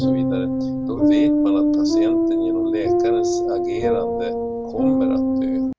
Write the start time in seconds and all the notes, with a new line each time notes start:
0.00 C4
0.98 D4
1.89 E4
2.84 F4
3.81 A#3
4.77 C4